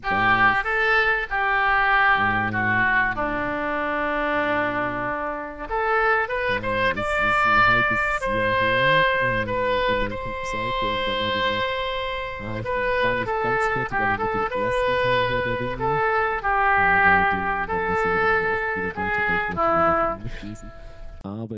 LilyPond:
\new Staff \with { instrumentName = "oboe" } { \time 4/4 \tempo 4 = 95 g'4 a'4 g'2 | fis'4 d'2.~ | d'4 a'4 b'8 c''8 d''4~ | d''4 c''2 b'4 |
c''1 | b'4 a'4 g'8 a'8 b'4~ | b'4 a'4 g'2 | a'2 gis'4 e'4 | }